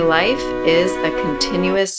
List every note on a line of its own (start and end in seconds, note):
0.00 0.88 B2
0.00 1.36 D#4
0.00 1.77 F#4
0.00 1.77 B4
0.91 1.35 B3
1.35 1.77 A#3
1.35 1.77 C#4